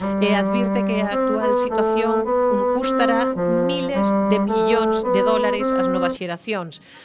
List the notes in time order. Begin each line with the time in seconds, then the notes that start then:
0.00 G3
1.10 C4
1.39 B3
1.69 A3
2.24 B3
2.80 C4
3.35 F3
3.94 G3
4.47 A3
5.02 B3
5.58 C4